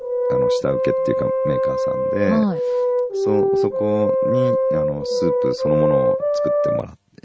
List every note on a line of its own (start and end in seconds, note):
0.00 0.62 B4
0.62 2.47 C5
2.48 3.09 B4
3.09 3.71 G4
3.71 4.94 C5
4.97 5.56 B4
5.56 6.18 C5
6.18 6.80 D5